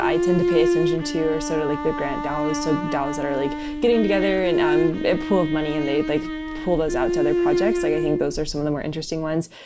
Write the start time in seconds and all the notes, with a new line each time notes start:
0.00 F4
1.00 D4
3.91 D#4
4.43 F4
4.93 D#4
6.88 F4